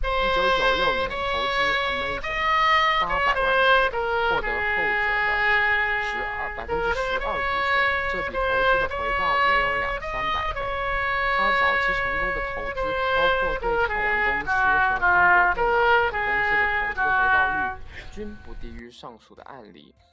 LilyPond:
\new Staff \with { instrumentName = "oboe" } { \time 4/4 \tempo 4 = 108 c''2 cis''2 | dis''4. cis''8 c''4 ais'4 | gis'1 | ais'8 c''8 cis''2 c''4 |
cis''2 dis''4 cis''4~ | cis''2. c''4~ | c''8 ais'8 gis'4 fis'4 f'4 | ais'4 gis'4. fis'4. | }